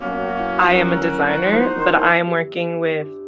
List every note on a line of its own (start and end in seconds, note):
0.00 0.71 F#2
0.00 0.69 A#3
0.00 0.70 C#4
0.00 0.71 F#4
0.69 1.40 F#3
0.69 1.40 C#4
0.69 2.11 F#4
0.69 1.42 A#4
1.40 1.75 F3
1.40 2.11 D#4
1.40 2.11 C5
1.75 2.10 D#3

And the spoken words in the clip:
I am a designer, but I am working with